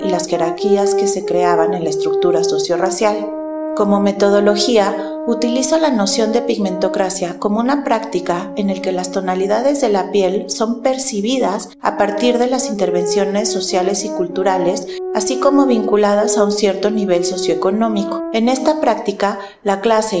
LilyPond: \new Staff \with { instrumentName = "horn" } { \time 4/4 \tempo 4 = 101 dis'8 f'8 g'4 gis'4 g'4~ | g'8 f'8 dis'2 f'4 | dis'2 cis'4 dis'4 | cis'1~ |
cis'1 | dis'4 cis'8 gis'4 fis'8 f'8 dis'8 | cis'4 fis'2 gis'4 | fis'2 e'4 dis'4 | }